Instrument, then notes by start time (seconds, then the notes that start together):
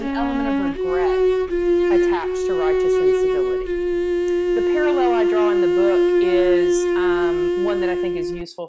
viola
0.00 C#4
0.75 F#4
1.48 F4
2.19 F#4
3.65 F4